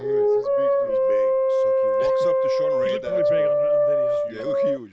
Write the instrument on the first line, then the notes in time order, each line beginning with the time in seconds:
horn
0.00 G#4
0.42 C#5
0.86 C5
3.03 D5
4.36 C#5